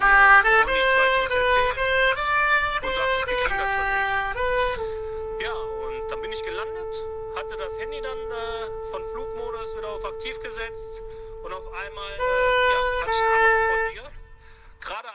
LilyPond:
\new Staff \with { instrumentName = "oboe" } { \time 4/4 \tempo 4 = 138 g'4 a'8 c''4. b'4 | c''4 d''4. c''4 b'8 | g'2 b'4 a'4~ | a'1~ |
a'1~ | a'1~ | a'1 | b'2 a'2 | }